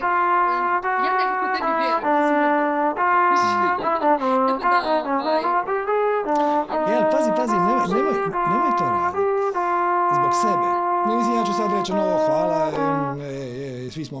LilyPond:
\new Staff \with { instrumentName = "trombone" } { \time 4/4 \tempo 4 = 146 f'2 fis'2 | e'4 d'2~ d'16 f'8.~ | f'4~ f'16 e'8 d'8 c'4 f'8 dis'16~ | dis'16 cis'8 dis'8 f'8 g'8 gis'4 d'8.~ |
d'16 dis'2 f'4 g'8.~ | g'16 f'2 g'4 f'8.~ | f'1~ | f'4 dis'2 cis'4 | }